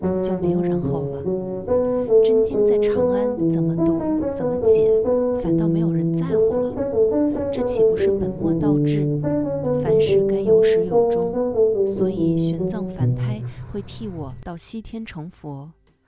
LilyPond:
\new Staff \with { instrumentName = "tuba" } { \time 4/4 \tempo 4 = 143 fis4 f4 cis4 fis4 | b4 a4 gis4 b4 | e4 e'8 dis'8 cis'8 b8 a4 | b4 e2 a8 b8 |
cis'8 a8 d'8 cis'8 b8 a8 g8 fis8 | e8 d4. d'8 cis'8 b8 a8 | g4 a4 ais4 b8 a8 | g8 fis8 e4 fis4 b,4 | }